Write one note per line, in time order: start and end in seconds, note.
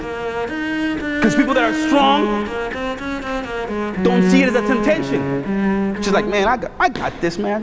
0.00 0.48 A#3
0.48 0.97 D#4
1.00 1.49 D4
1.49 1.98 D#4
1.99 2.46 G#3
2.46 2.70 A#3
2.73 2.98 C4
2.98 3.22 C#4
3.22 3.44 C4
3.44 3.68 A#3
3.68 3.93 G#3
3.96 4.45 F#3
4.45 4.94 G#3
4.94 5.43 C#3
5.45 5.94 G3
5.95 6.44 G#3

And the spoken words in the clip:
Because people that are strong don't see it as a temptation. She's like, man, I got, I got this, man.